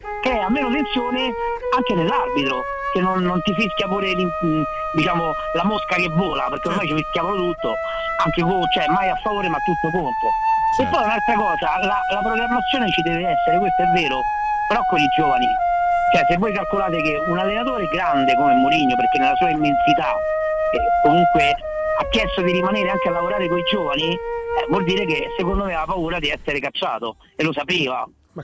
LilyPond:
\new Staff \with { instrumentName = "flute" } { \time 4/4 \tempo 4 = 75 gis'4. ais'8 b'4 cis''4 | dis''1~ | dis''4. e''4 fis''4 gis''8~ | gis''8 a''4 gis''4 fis''4.~ |
fis''8 f''8 fis''8 gis''4 fis''4 f''8~ | f''8 dis''2 f''4 fis''8~ | fis''8 f''8 dis''4 f''4 dis''8 cis''8 | c''2 ais'2 | }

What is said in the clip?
crea meno tensione anche nell'arbitro che non, non ti fischia pure diciamo, la mosca che vola perché ormai ci fischiavano tutto anche co- cioè mai a favore ma tutto contro e Certo. poi un'altra cosa la, la programmazione ci deve essere questo è vero però con i giovani cioè se voi calcolate che un allenatore grande come Mourinho perché nella sua immensità eh, comunque ha chiesto di rimanere anche a lavorare con i giovani eh, vuol dire che secondo me aveva paura di essere cacciato e lo sapeva Ma